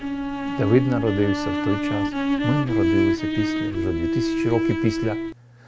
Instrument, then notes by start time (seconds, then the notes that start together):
viola
0.00 C#4
1.05 D4
2.11 C#4
2.38 D4
2.68 E4
3.18 D#4
3.74 E4